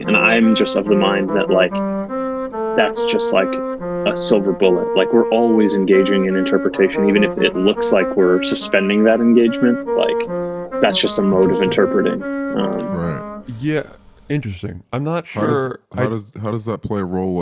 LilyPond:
\new Staff \with { instrumentName = "bassoon" } { \time 4/4 \tempo 4 = 143 f4 c'4 f4 e8 f8 | g4 c'4 a4 ais4 | c'4 f2 ais4~ | ais2 c'4 cis'4 |
cis8 dis8 f8 fis8 gis8 ais8 c'8 cis'8~ | cis'8 gis2 cis'4 ais8~ | ais8 f4 c'8 fis16 gis8. ais4 | c'4 cis'4 g4 gis4 | }